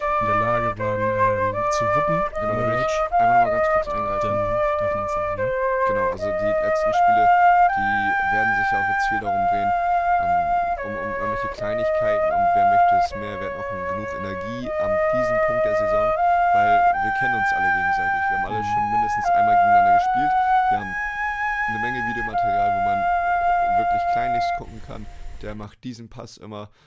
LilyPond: \new Staff \with { instrumentName = "flute" } { \time 4/4 \tempo 4 = 78 d''4 c''4 d''4 dis''4 | f''8 dis''8 d''2 c''4 | dis''4 f''4 g''2 | f''2 cis''4 dis''4 |
f''4 cis''2 dis''4~ | dis''4 f''4 g''2 | gis''4 f''4 fis''4 gis''4~ | gis''4 f''2. | }